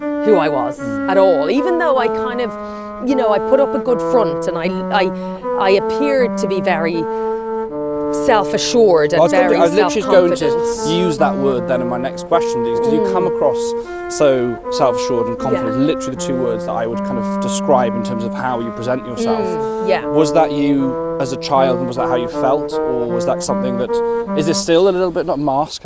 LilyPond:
\new Staff \with { instrumentName = "bassoon" } { \time 4/4 \tempo 4 = 78 d'4 cis'4 b8 a8 gis4 | a4 e4 fis4 b8 a8 | g4 a4 d2 | d'4 c'8 ais8 a8 g8 f4 |
ais2 f'4 b4 | c'4 f4 g2 | gis4 a4 d4 e4 | f8 e8 d8 dis8 f8 g8 ais8 g8 | }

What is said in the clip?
who I was Hmm. at all. Even though I kind of, you know, I put up a good front and I, I, I appeared to be very self-assured and gonna- very I was literally going to use that word then in my next question because you Mm. come across so self-assured and confident. Literally the two words that I would kind of describe in terms of how you present yourself. Mm, yeah. Was that you as a child and was that how you felt or was that something that is this still a little bit not mask?